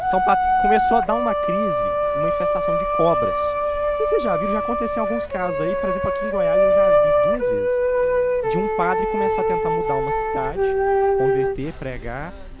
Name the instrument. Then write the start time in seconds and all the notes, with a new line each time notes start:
flute
0.00 F#5
1.06 D5
5.28 C#5
6.32 D5
7.38 B4
8.42 A4
10.53 G4